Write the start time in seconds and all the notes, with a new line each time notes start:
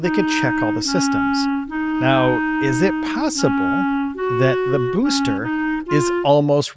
0.00 D#4
0.83 C#4
1.67 D#4
3.34 C#4
4.14 F#4
5.00 C#4
5.40 D#4
5.86 F4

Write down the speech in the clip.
they could check all the systems now is it possible that the booster is almost